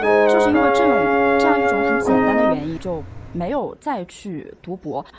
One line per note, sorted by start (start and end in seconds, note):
0.00 0.51 G#3
0.00 0.52 D#4
0.00 0.52 C5
0.00 0.27 G#5
0.27 0.52 F#5
0.51 2.04 C#4
0.51 2.05 C#4
0.51 2.56 G#4
0.51 2.06 F5
2.06 2.57 C4
2.06 2.58 D#4
2.06 2.57 D#5